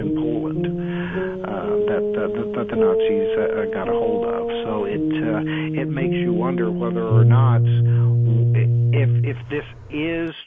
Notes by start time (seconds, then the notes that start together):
0.00 D#3
0.54 F3
1.13 F#3
1.61 G#3
2.73 A3
3.83 A#3
4.91 D#3
5.97 F3
7.09 A#2